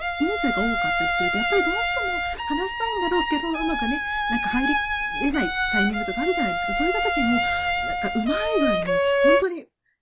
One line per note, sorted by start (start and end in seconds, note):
0.00 2.35 F5
2.37 3.54 A#5
3.54 5.30 G#5
5.33 5.92 F#5
5.93 8.25 F5
8.25 8.84 D#5
8.86 9.42 C#5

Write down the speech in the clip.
人数が多かったりすると、やっぱりどうしても話したいんだろうけど、うまくね、なんか入り出ないタイミングとかあるじゃないですか。そういった時も、なんかうまい具合に、本当に